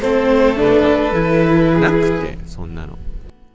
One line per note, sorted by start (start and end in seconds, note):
0.00 1.12 A3
0.00 0.55 C4
0.00 1.71 A4
0.00 0.57 C5
0.55 1.12 D4
0.55 2.30 B4
1.12 2.25 E3
1.12 2.27 E4
1.73 2.30 G#4